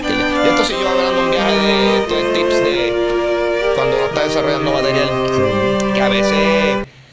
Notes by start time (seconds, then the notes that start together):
0.00 B3 D4 D5 G5
0.35 F5
0.68 C4 G4 C5 D#5
1.36 G3 A#4
2.04 A3 F4 C5
2.73 A#3 A#4 D5
3.60 G4
3.79 G#4
4.10 D#3 G4 D#5
4.80 C3 C5
5.44 G3 D5
6.15 B4